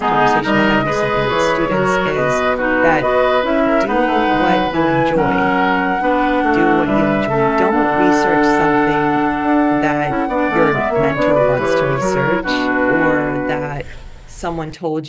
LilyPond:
<<
  \new Staff \with { instrumentName = "flute" } { \time 4/4 \tempo 4 = 140 gis'4 dis''2 cis''4~ | cis''4 dis''4 b'4 dis''4 | e''4 fis''2 gis''4 | fis''1 |
e''2 fis''2~ | fis''1~ | fis''4 e''4 d''4 cis''4~ | cis''4 b'2. | }
  \new Staff \with { instrumentName = "oboe" } { \time 4/4 dis'4 ais'4 b'2 | ais'4 b'4 fis'4 b'4~ | b'8 ais'8 b'2. | ais'2 b'4 fis'4 |
b'4 a'2.~ | a'1 | d''4. cis''4 b'4. | ais'4 fis'2. | }
  \new Staff \with { instrumentName = "clarinet" } { \time 4/4 b4 dis'4 gis'2 | fis'2 dis'4 fis'4 | e'4 dis'2 e'4 | cis'2 d'2~ |
d'4 cis'4 d'2~ | d'2.~ d'8 e'8 | d'8 cis'8 b8 cis'8 d'8 fis'8 g'4 | fis'8 e'8 d'2. | }
  \new Staff \with { instrumentName = "bassoon" } { \time 4/4 gis4 g4 gis4 e4 | fis4 b,2 b4 | cis'4 b8 a8 gis8 fis8 e4 | fis2 b4 a4 |
g4 a4 d2~ | d2 d'4. cis'8 | b8 a8 gis8 ais8 b4 e4 | fis4 b,2. | }
>>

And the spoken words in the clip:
conversation I had recently with students is that do what you enjoy. Do what you enjoy. Don't research something that your mentor wants to research or that someone told